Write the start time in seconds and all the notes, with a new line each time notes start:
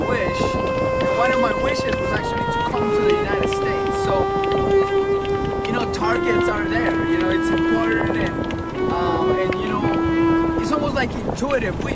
0.00 C5
2.17 A#4
2.73 G#4
3.28 G4
6.00 F4
6.55 E4
8.75 F#4
9.80 E4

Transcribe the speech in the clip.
wish. And one of my wishes was actually to come to the United States. So, you know, targets are there. You know, it's important and, um, and you know, it's almost like intuitive. We